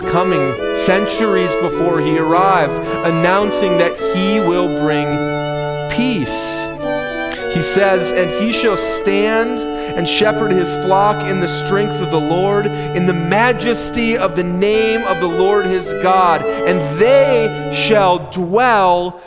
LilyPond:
<<
  \new Staff \with { instrumentName = "violin" } { \time 4/4 \tempo 4 = 106 cis''4 d''4 cis''4 b'4~ | b'4 cis''4 d''4 e''4 | fis''2. a''4 | g''4 fis''4 d''4 e''4 |
fis''1~ | fis''1~ | fis''2 g''4 fis''4 | e''2 fis''2 | }
  \new Staff \with { instrumentName = "clarinet" } { \time 4/4 a'4 b'4 a'2 | gis'4 a'4 fis'4 a'4~ | a'1 | d''4 cis''4 b'4 a'4~ |
a'1~ | a'1~ | a'2 b'4 fis'4 | b'4 a'2. | }
  \new Staff \with { instrumentName = "horn" } { \time 4/4 fis'4 e'2 fis'4 | e'2 d'4 cis'4 | d'2. e'4 | d'8 e'8 fis'2 e'4 |
d'1~ | d'1~ | d'1~ | d'4 cis'4 d'4 cis'4 | }
  \new Staff \with { instrumentName = "tuba" } { \time 4/4 fis4 gis4 a4 d4 | e4 a4 b4 a4 | d'4 d2 cis'4 | b4 ais4 b4 cis'4 |
d'2 d2~ | d1 | d'4 cis'4 b4 a4 | g4 a4 d2 | }
>>